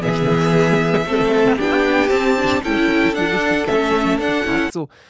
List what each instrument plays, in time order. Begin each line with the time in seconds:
0.00 cello E3, viola B3, violin G#4 E5
1.05 cello A3, viola C4, violin A4
1.56 cello B3, viola D4, violin G4 G5
2.08 viola C4, cello C4, violin A5
2.37 viola D4
2.63 cello C#4, viola E4, violin A4 G5
3.14 cello D4, viola D4, violin F#5
3.67 cello A3, viola C#4, violin E5
4.18 cello D4, viola D4, violin F#5
4.44 cello C#4, viola E4